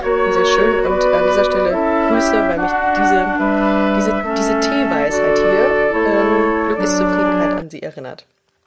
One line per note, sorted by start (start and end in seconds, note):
0.00 0.87 A#3
0.00 1.69 F#4
0.00 0.86 C#5
0.00 0.83 C#5
0.83 1.70 B3
0.83 1.67 B4
0.83 1.70 D5
1.69 2.54 C#4
1.69 2.54 E4
1.69 2.12 A4
1.69 2.54 E5
2.12 2.54 G4
2.54 4.23 D4
2.54 3.38 D4
2.54 3.39 F#4
2.54 3.38 F#5
3.38 4.22 G3
3.38 4.23 B4
3.38 5.07 E5
4.22 5.06 A3
4.22 5.09 C#4
4.22 7.20 A4
5.08 5.92 D3
5.08 5.89 F#4
5.08 5.93 D5
5.89 6.77 A3
5.89 6.74 E4
5.89 6.75 C#5
6.75 7.62 F#3
6.75 7.61 D4
6.75 7.59 D5
7.20 7.62 G#4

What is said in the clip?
und sehr schön und an dieser Stelle Grüße, weil mich diese, diese, diese Teeweisheit hier, ähm, Glück ist Zufriedenheit an sie erinnert.